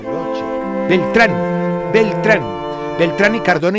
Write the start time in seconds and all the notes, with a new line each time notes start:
0.00 A3 C4 E4 C5
0.63 G3
1.20 F3 F4 A4
1.82 E3
2.40 D3 D5